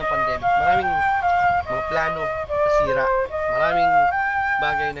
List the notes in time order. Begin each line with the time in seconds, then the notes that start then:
0.00 D#5
0.41 F5
0.82 G5
1.22 F5
1.65 D#5
2.48 D5
2.86 C5
3.30 D#5
3.70 F5
4.11 G5